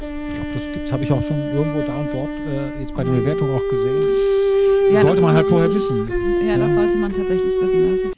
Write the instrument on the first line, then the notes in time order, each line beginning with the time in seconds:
viola
0.00 D4
3.02 G4
6.08 F4
7.10 F#4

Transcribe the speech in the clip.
Ich glaube, das gibt's, habe ich auch schon irgendwo da und dort äh, jetzt bei oh den Bewertungen auch gesehen. Ja, sollte man halt vorher wissen. Ja, ja, das sollte man tatsächlich wissen. Das ist